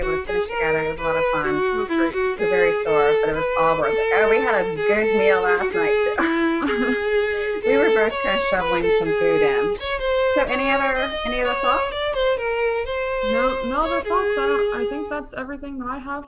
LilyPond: \new Staff \with { instrumentName = "violin" } { \time 4/4 \tempo 4 = 126 fis'8 gis'8 ais'4 b'4 fis'4 | e'8 fis'8 gis'4 a'4 b'4 | a'2 gis'8 a'4 gis'16 fis'16 | gis'4 e'4 gis'2 |
a'4 cis''4 b'8 a'8 gis'4~ | gis'8 cis''8 c''4 cis''4 dis''4 | cis''4 d''8 c''8 ais'4 c''4~ | c''4 cis''8 gis'2~ gis'8 | }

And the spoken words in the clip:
able to finish together. It was a lot of fun. it was great. We're very sore, but it was all worth it. Oh, we had a good meal last night too. we were both kind of shoveling some food in. So, any other any other thoughts? No, no other thoughts. I don't. I think that's everything that I have